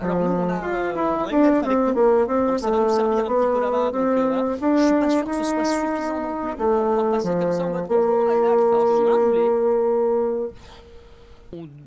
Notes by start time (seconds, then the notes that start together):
0.00 F3
0.60 F4
0.94 E4
1.31 D4
1.64 C4
1.94 A#3
2.27 C4
2.61 A3
3.26 B3
3.91 C4
4.60 D4
5.25 D#4
6.58 A3
7.23 F3
7.88 A#3